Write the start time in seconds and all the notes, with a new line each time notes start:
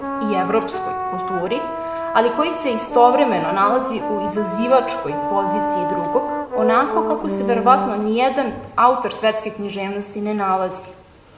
0.00 C#4
0.72 F#4
1.44 E4
2.88 D4
3.59 C4
3.99 D4
4.34 E4
5.06 D4
6.48 B3
6.84 A3
7.21 G3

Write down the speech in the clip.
i evropskoj kulturi, ali koji se istovremeno nalazi u izazivačkoj poziciji drugog, onako kako se verovatno nijedan autor svetske književnosti ne nalazi.